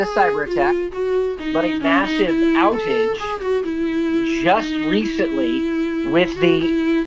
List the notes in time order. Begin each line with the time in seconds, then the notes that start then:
0.01 G#4
0.46 F4
0.92 F#4
1.39 D#4
1.81 C#4
2.02 D#4
2.25 E4
2.72 A4
3.19 G#4
3.40 F#4
3.63 E4
4.55 D#4
5.01 E4
6.36 F#4
6.61 E4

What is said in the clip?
a cyber attack, but a massive outage just recently with the